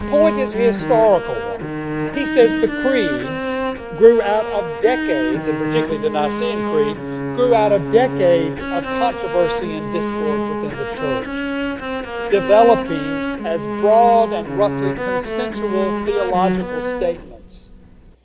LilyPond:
\new Staff \with { instrumentName = "cello" } { \time 4/4 \tempo 4 = 112 gis4 g8 dis8 ais4 dis4 | dis'4 d'4 c'4 ais4~ | ais4 dis'4 dis4 gis4~ | gis4 cis2. |
cis'8 c'8 ais4 gis2 | ais8 c'8 cis'4 c'8 ais8 c'4 | cis'4 gis2 cis4 | b8 a8 gis4 ais8 fis8 b4 | }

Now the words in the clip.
point is a historical one. He says the creeds grew out of decades, and particularly the Nicene Creed, grew out of decades of controversy and discord within the church, developing as broad and roughly consensual theological statements.